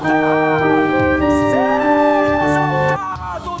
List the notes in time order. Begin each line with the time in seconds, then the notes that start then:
0.00 D#3 D#4 A#4 G5
0.60 D#4 G4
0.89 C5
1.20 D4 D5 A#5
1.51 C4
1.80 D4 A5
2.39 D3 F#4
2.69 C5